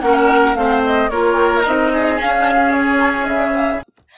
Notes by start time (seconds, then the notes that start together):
0.00 A#3 C#4 A#4 F#5
0.54 A3 C4 C5 F5
0.85 D#5
1.09 A#3 F4 A#4 C#5
1.64 C4 D#4 D#5
1.93 G#4
2.21 C#4 F5
2.72 C#5
3.26 C#3 E5